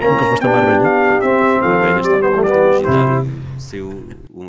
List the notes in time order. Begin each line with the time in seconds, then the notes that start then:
0.00 A#3 C#4 A#4 A#5
0.39 B3 D4 G4 G5
0.83 F5
1.20 C4 E5
1.61 F3 A4 F5
2.02 G3 G4 D5
2.21 B3 C5
2.35 A3
2.42 B3 D5
2.83 C3 E4 C5